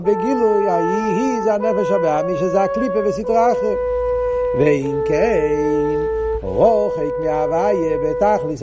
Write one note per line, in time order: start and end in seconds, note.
0.03 1.59 A4
1.59 2.12 B4
2.12 3.19 C#5
3.22 4.81 B4
4.81 6.42 A4
6.43 8.57 B4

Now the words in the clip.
בגילוי, ההיא היא זה הנפש הבאמי, שזה הקליפה וסטרה אחרת. ואם כן, רוחק מההוויה בתכליס